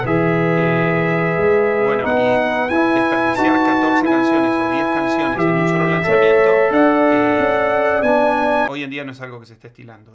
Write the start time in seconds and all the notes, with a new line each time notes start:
0.00 E3 G#4 B4 E5
1.37 G#3
2.02 B3 D#4 F#5
2.69 E4 G#5
3.35 D#4 F#4 A5
4.01 E4 G#5
5.35 E3 G4 E5
6.02 A3 A4 C#5
6.70 D4 D5 F#5
7.38 C#4
8.02 B3 D4 G#5